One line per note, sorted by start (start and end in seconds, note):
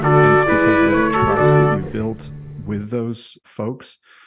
0.00 0.45 D3
0.00 0.46 F#4
0.00 0.47 A4
0.00 0.92 D5
0.46 0.92 G#3
0.46 1.14 E4
0.46 1.12 B4
0.92 1.36 A3
0.92 1.36 C#5
1.12 1.26 F#4
1.12 1.79 A4
1.27 1.36 G4
1.36 1.84 D3
1.36 1.81 F#4
1.36 1.81 D5